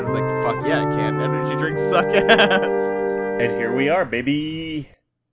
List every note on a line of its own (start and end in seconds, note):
0.00 0.60 C3
0.00 0.56 D#4
0.00 0.58 A4
0.06 0.62 C5
0.58 1.71 D3
0.58 1.14 D4
0.58 1.69 F#4
0.58 1.67 A4
1.14 1.70 C4
1.67 3.93 G3
1.67 3.94 A#3
1.67 3.94 D4
1.67 3.89 G4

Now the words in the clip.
I was like, fuck yeah, it can. Energy drinks suck ass. And here we are, baby.